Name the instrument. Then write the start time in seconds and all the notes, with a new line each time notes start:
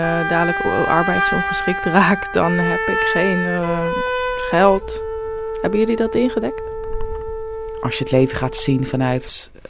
oboe
0.01 G4
2.40 A4
3.61 B4
4.80 A4